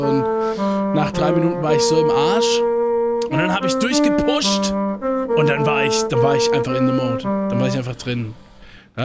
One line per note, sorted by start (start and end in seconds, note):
0.00 0.56 A3
0.56 1.12 G3
1.12 1.65 F3
1.65 3.29 A#3
3.29 3.57 D#4
3.60 3.88 C4
3.90 4.42 D4
4.42 4.97 G3
5.00 5.27 C4
5.27 5.54 A#3
5.54 6.09 A3
6.12 6.66 A#3
6.66 7.21 C4
7.23 7.78 G3